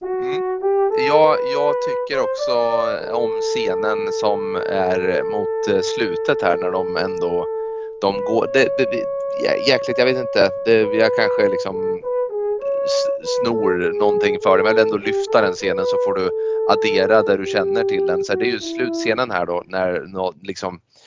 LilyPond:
\new Staff \with { instrumentName = "horn" } { \time 4/4 \tempo 4 = 100 fis'4 g'8 a'8 b'4. c''8 | d''4 a'2.~ | a'1~ | a'4. b'8 cis''2~ |
cis''2 b'4. a'8 | b'8 gis'8 cis''4 b'8 a'8 gis'4 | a'4 g'8 a'8 b'4 a'4~ | a'4 g'4. fis'8 e'4 | }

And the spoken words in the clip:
Mm. Ja, jag tycker också eh, om scenen som är mot eh, slutet här när de ändå de går. Det, det, jäkligt, jag vet inte. Det, jag kanske liksom eh, snor någonting för dig, men jag vill ändå lyfta den scenen så får du addera där du känner till den. Så det är ju slutscenen här då när något, liksom